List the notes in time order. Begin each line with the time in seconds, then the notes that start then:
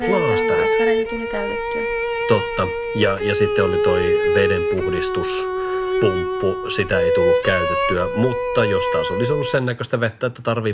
0.01 A4
1.04 A#4
3.18 G#4
4.78 F#4
6.91 B4
7.43 C#5
7.98 B4